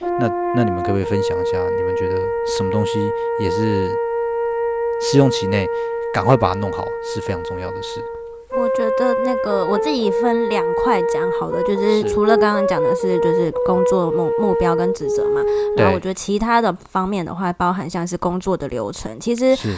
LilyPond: \new Staff \with { instrumentName = "horn" } { \time 4/4 \tempo 4 = 120 f'2 ais'2~ | ais'1~ | ais'1~ | ais'1~ |
ais'4 c''2 ais'8 a'8 | ais'2. b'8 ais'8 | gis'4 cis''8 b'8 ais'4 b'4 | ais'2 gis'2 | }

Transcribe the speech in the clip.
那那你们可不可以分享一下，你们觉得什么东西也是试用期内赶快把它弄好是非常重要的事？我觉得那个我自己分两块讲好了，就是除了刚刚讲的是就是工作目目标跟职责嘛，然后我觉得其他的方面的话，包含像是工作的流程，其实